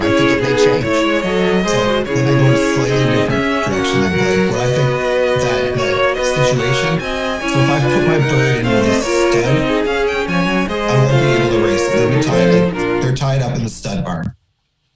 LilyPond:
<<
  \new Staff \with { instrumentName = "violin" } { \time 4/4 \tempo 4 = 146 cis''4 gis'4 cis''4 dis''4~ | dis''4 cis''2 dis''4 | e''4 fis''2 dis''4~ | dis''2 cis''4 dis''4 |
fis''4 gis''2. | fis''4 f''8 dis''8 cis''4 dis''4 | f''8 g''8 gis''4 dis''4 f''4 | cis''4.~ cis''16 dis''16 c''4 ais'4 | }
  \new Staff \with { instrumentName = "violin" } { \time 4/4 gis'2 cis''2 | c''4 gis'2.~ | gis'4 fis'4 ais'4 b'4~ | b'2 cis''4 b'4 |
cis''4 dis''4 cis''4 b'8 ais'8~ | ais'4 c''4 ais'4. gis'8~ | gis'4 cis''4 c''2~ | c''8 ais'4 a'16 g'16 a'4 f'4 | }
  \new Staff \with { instrumentName = "viola" } { \time 4/4 e'4 dis'4 e'4 a'4 | gis'8 fis'8 e'2 dis'4 | cis'2 fis'2~ | fis'1~ |
fis'2 e'4 f'4 | dis'4 c'4 f'4 dis'4 | cis'2 gis'4 f'4~ | f'4 fis'8 dis'8 c'8 f'16 dis'16 d'4 | }
  \new Staff \with { instrumentName = "cello" } { \time 4/4 cis'4 b4 a8 gis8 fis4 | gis4 cis4 cis'4 c'4 | cis'4 ais4 fis4 b4~ | b2 ais4 b4 |
ais4 c'4 cis'4 d'4 | dis'4 a4 ais4 c'4 | cis'4 f8 fis8 gis4 a4 | ais4 dis4 f4 ais,4 | }
>>